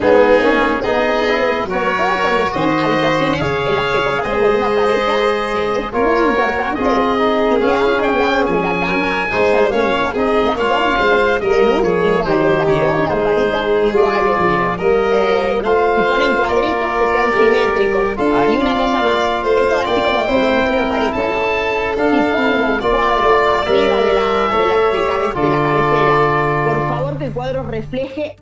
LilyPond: <<
  \new Staff \with { instrumentName = "oboe" } { \time 4/4 \tempo 4 = 71 gis'4 dis''4 cis''4 dis''4 | f''4 dis''2 cis''4 | dis''4 f''8 g''8 gis''4. f''8 | dis''8 f''4 dis''8 cis''8 c''8 cis''8 c''8~ |
c''8 d''4 dis''4 f''4 d''8~ | d''4. f''2 g''8~ | g''4 a''4 f''4 d''4 | e''2 d''2 | }
  \new Staff \with { instrumentName = "violin" } { \time 4/4 dis'4 gis'4 ais'4 c''4 | cis''4 c''2 ais'4 | gis'2~ gis'8 ais'8 c''8 cis''8 | gis'8 cis''8 c''8 ais'8 gis'8 g'4 gis'8~ |
gis'4. ais'4 c''4 ais'8~ | ais'4. a'8 d''4 c''8 d''8 | c''8 ais'8 a'2 d''4~ | d''4 cis''4 a'2 | }
  \new Staff \with { instrumentName = "trombone" } { \time 4/4 b8 cis'8 dis'8 e'8 fis'2 | gis'2. f'8 fis'8 | f'8 dis'8 cis'2 dis'8 cis'8 | dis'8 f'4 ais4 dis'4.~ |
dis'8 f'4 ais4 f'4.~ | f'8 g'4 f'2~ f'8 | e'2 d'8 e'8 f'4 | ais'4 a'8 g'8 f'2 | }
  \new Staff \with { instrumentName = "tuba" } { \time 4/4 gis8 ais8 b4 fis4 dis4 | cis4 gis2 ais4 | c'4 cis'4 f8 fis8 gis8 ais8 | c'8 ais8 gis8 g8 f8 dis4 gis8~ |
gis8 g8 f8 g4 a4 ais8~ | ais8 a8 g8 d'8 c'8 ais8 a8 ais8 | c'4 cis'4 d'8 c'8 ais8 a8 | g4 a4 d2 | }
>>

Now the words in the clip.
me voy a ir un poquito más allá y les voy a decir, sobre todo cuando son habitaciones en las que comparto con una pareja, Sí. es muy importante que de ambos lados de la cama haya lo mismo. Las dos mesas de luz iguales, las Bien. dos lamparitas iguales. Bien. Eh, no, si ponen cuadritos que sean simétricos. Ay. Y una cosa más, esto así como dormitorio de pareja, ¿no? Si pongo un cuadro arriba de la, de la, del cabe- de la cabecera, por favor que el cuadro refleje